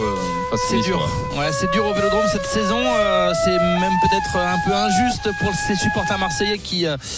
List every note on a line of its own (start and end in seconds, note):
0.00 1.38 B4
1.41 1.87 C#5
1.87 2.34 D#5
2.35 2.82 C#5
2.82 3.28 D#5
3.28 3.75 E5
3.75 4.20 A5
4.20 4.66 G#5
4.66 5.13 F#5
5.17 6.55 G#5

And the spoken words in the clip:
euh, C'est dur. Ouais, c'est dur au Vélodrome cette saison. Euh, c'est même peut-être un peu injuste pour ces supporters marseillais qui euh,